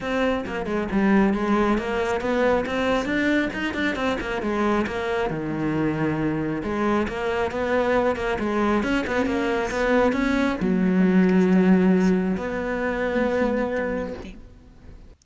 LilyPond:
\new Staff \with { instrumentName = "cello" } { \time 4/4 \tempo 4 = 136 c'4 ais8 gis8 g4 gis4 | ais4 b4 c'4 d'4 | dis'8 d'8 c'8 ais8 gis4 ais4 | dis2. gis4 |
ais4 b4. ais8 gis4 | cis'8 b8 ais4 b4 cis'4 | fis1 | b1 | }